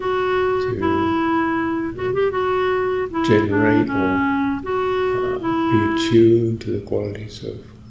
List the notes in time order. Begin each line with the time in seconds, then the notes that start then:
0.00 F#4
0.79 E4
1.95 F#4
2.13 G4
2.31 F#4
3.10 E4
3.48 D4
3.85 C#4
4.63 F#4
5.39 E4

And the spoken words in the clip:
to you know, generate or uh, be attuned to the qualities of